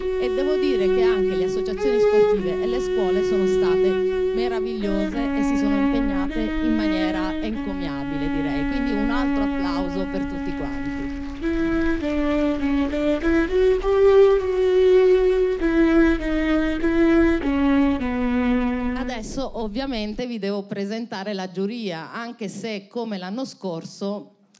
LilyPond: \new Staff \with { instrumentName = "viola" } { \time 4/4 \tempo 4 = 100 fis'2. gis'4 | fis'1 | dis'8 cis'2 dis'4.~ | dis'8 cis'2.~ cis'8~ |
cis'2. e'4 | d'4 cis'8 d'8 e'8 fis'8 g'4 | fis'2 e'4 dis'4 | e'4 cis'4 b2 | }